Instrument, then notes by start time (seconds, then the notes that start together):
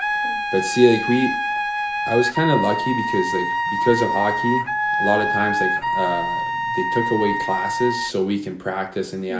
trumpet
0.00 G#5
2.34 A#5
4.65 G#5
5.81 A#5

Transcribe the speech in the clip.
Okay. But see, like we, I was kind of lucky because like because of hockey, a lot of times like uh, they took away classes so we can practice in the Mhm.